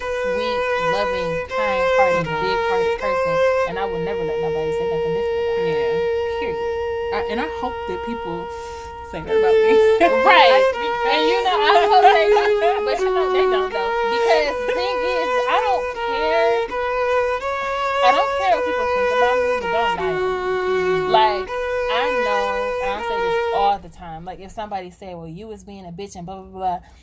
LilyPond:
\new Staff \with { instrumentName = "violin" } { \time 4/4 \tempo 4 = 81 b'2 c''4 ais'4 | c''4 ais'2.~ | ais'1~ | ais'8 a'4 c''4 ais'4 gis'8~ |
gis'4. fis'4 ais'4 b'8~ | b'4. ais'4 b'4 cis''8~ | cis''4 b'4. ais'8 fis'4~ | fis'4 b'2 ais'4 | }